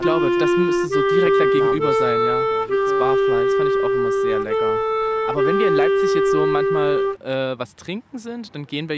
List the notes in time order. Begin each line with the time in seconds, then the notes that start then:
0.00 F4
0.89 G4
1.78 A4
2.68 G4
4.47 A4
5.36 G4